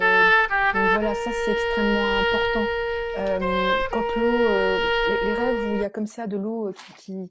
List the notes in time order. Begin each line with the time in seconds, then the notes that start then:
0.00 A4
0.49 G4
0.73 A4
1.01 A#4
3.40 C5
3.90 A#4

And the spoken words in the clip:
donc voilà, ça c'est extrêmement important. Euh, quand l'eau, euh, les, rêves où il y a comme ça de l'eau qui,